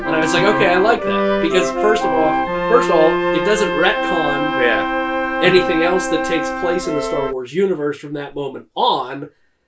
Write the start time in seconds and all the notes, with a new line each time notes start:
0.00 C3 E4 G4 C5
0.97 G3 G4 B4 D5
1.49 C4 C5 E5
1.72 F4 F5
1.98 C3 E4 G5
2.45 F3 F4 A5
3.93 C4 E4 G5
6.83 A4 E5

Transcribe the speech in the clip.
And I was like, "Okay, I like that because first of all." First of all, it doesn't retcon Yeah. anything else that takes place in the Star Wars universe from that moment on.